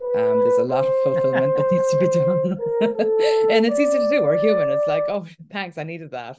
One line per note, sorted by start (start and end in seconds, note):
0.00 0.68 B4
0.68 2.53 C5
2.58 2.94 A#4
2.94 3.67 A4
3.67 5.15 D5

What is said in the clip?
Um, there's a lot of fulfillment that needs to be done. and it's easy to do. We're human. It's like, oh, thanks, I needed that.